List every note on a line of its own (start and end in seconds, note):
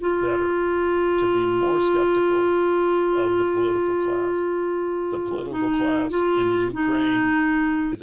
0.00 5.50 F4
5.50 6.09 D#4
6.09 6.70 F4
6.72 7.95 D#4